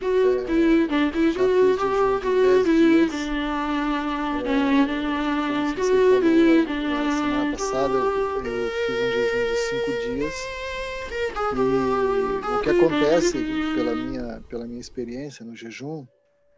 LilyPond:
\new Staff \with { instrumentName = "viola" } { \time 4/4 \tempo 4 = 135 fis'4 e'4 d'8 e'8 fis'4 | g'4 fis'4 e'4 d'4~ | d'2 cis'4 d'4~ | d'4 fis'4 e'4 d'4~ |
d'4 g'2 ais'4~ | ais'2. c''4~ | c''4 ais'8 gis'8 g'2 | gis'8 f'8 d'8 dis'16 f'16 dis'2 | }